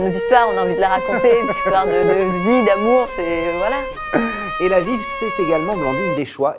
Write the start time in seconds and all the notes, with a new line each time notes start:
0.00 A#4
0.87 C5
1.32 C#5
1.78 G#4
2.19 C#5
3.07 C5
3.95 D#5
4.84 C#5
5.74 C5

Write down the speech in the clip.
nos histoires, on a envie de la raconter, des histoires de, de- de vie, d'amour, c'est voilà. Et la vie, c'est également Blandine des choix.